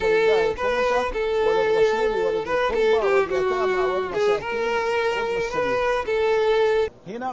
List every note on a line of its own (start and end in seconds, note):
0.00 0.55 A4
0.57 1.12 B4
1.13 2.45 A4
2.45 2.72 B4
2.74 3.01 A4
3.01 3.29 G4
3.29 4.12 F#4
4.13 4.40 G#4
4.40 5.50 A#4
5.50 6.05 B4
6.06 6.88 A4